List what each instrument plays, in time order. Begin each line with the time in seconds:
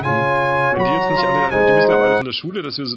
0.00 tuba C#3, trombone F4, horn C#5, trumpet G#5
0.75 tuba F#3, trombone F#4, trumpet A#5
1.15 trombone F4
1.50 tuba G#3, trombone D#4, horn C5, trumpet G#5
1.88 trumpet F#5